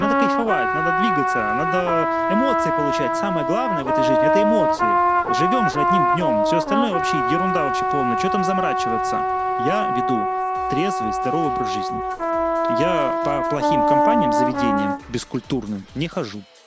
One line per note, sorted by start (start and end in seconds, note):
0.00 0.46 C#4
0.48 1.86 F#4
1.86 3.85 E4
3.86 4.78 D#4
4.78 5.25 F4
5.27 5.74 F#4
5.74 6.20 F4
6.20 6.66 D#4
6.66 6.89 C#4
6.92 12.19 F#4
12.19 13.59 E4
13.59 14.52 D4
14.52 14.99 C#4